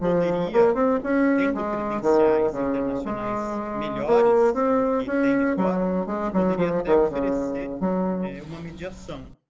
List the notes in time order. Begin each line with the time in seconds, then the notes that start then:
0.00 F3
0.52 A#3
0.74 C4
1.03 C#4
1.54 G#3
2.01 D#3
2.51 C#3
3.05 G#3
4.06 A#3
4.53 C4
5.06 C#4
5.56 F#3
6.06 G#3
6.33 F#3
6.56 F3
6.86 D#3
7.09 C#3
7.80 F#3